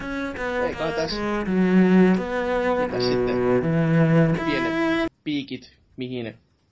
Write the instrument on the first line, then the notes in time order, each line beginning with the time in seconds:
cello
0.00 C#4
0.36 B3
0.73 A#3
1.10 G#3
1.46 F#3
2.17 B3
2.90 B2
3.61 E3
4.37 E4